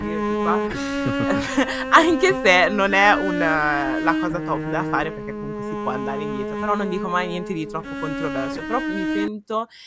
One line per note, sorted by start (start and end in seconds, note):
0.00 0.70 G#3
0.73 1.44 C#4
1.44 2.86 C4
2.87 3.58 D4
3.59 4.30 D#4
4.30 5.01 D#3
5.01 7.84 G#3
7.84 8.55 C#4
8.58 9.28 D#4